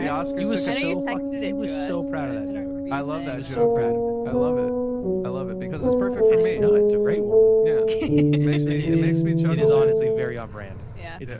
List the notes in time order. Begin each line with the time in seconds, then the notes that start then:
0.00 C#4
3.55 A#3
4.31 B3
5.02 F#3
5.82 B3
6.17 A3
6.56 G#3
7.28 A3
8.08 D3
8.84 E3
9.56 A3